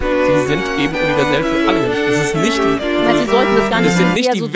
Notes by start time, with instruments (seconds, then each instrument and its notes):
0.00 cello B3, viola D4, violin F#4 B4
0.46 cello A#3, viola C#4, violin F#5
0.91 cello B3, viola D4, violin B4 G5
1.16 violin F#5
1.37 cello C#4, viola E4, violin E5
1.62 violin A4
1.85 viola D4, cello D4, violin F#5
2.31 cello A3, viola C#4, violin E5
2.55 violin G4
2.78 cello A#3, viola D4, violin F4 D5
3.00 cello A3
3.25 cello G3, viola G4, violin A#4 E5
3.71 cello F3, viola C4, violin A4 F5
3.94 viola D4, violin B4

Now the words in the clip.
Die sind eben universell für alle gültig. Und das ist nicht die. die meinst, Sie sollten das gar nicht das sind so nicht sehr die so tun,